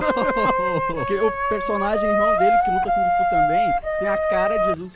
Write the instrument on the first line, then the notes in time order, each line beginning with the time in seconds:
flute
0.00 C5
0.95 C#5
1.90 D#5
2.38 F5
2.61 F#5
2.86 F5
3.82 D#5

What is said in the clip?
Porque o personagem irmão dele, que luta Kung Fu também, tem a cara de Jesus